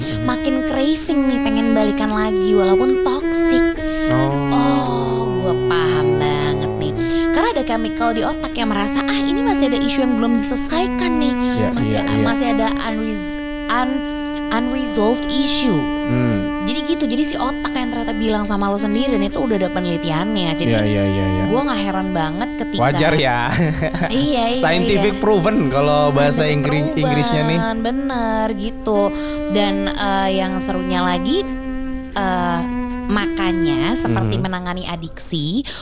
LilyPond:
\new Staff \with { instrumentName = "viola" } { \time 4/4 \tempo 4 = 56 dis'4 cis'4 fis'4 e'8 dis'8 | cis'8 fis'2 e'8 dis'4 | cis'2 b4 cis'4 | d'1~ |
d'4. cis'8 d'2~ | d'2 c'2~ | c'2. d'4 | c'2 b4 e'4 | }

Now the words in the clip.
Makin craving nih pengen balikan lagi walaupun toxic. Oh. Oh, gue paham banget nih. Karena ada chemical di otak yang merasa ah ini masih ada isu yang belum diselesaikan nih, Iya, masih iya, iya. masih ada unres un unresolved issue. Hmm. Jadi gitu, jadi si otak yang ternyata bilang sama lo sendiri dan itu udah ada penelitiannya. Jadi Iya, iya, iya, iya. gue nggak heran banget ketika Wajar ya. Iya, iya, Scientific iya. proven kalau bahasa Inggris proven, Inggrisnya nih. Bener gitu. Dan eh, yang serunya lagi eh makanya seperti Mhm. menangani adiksi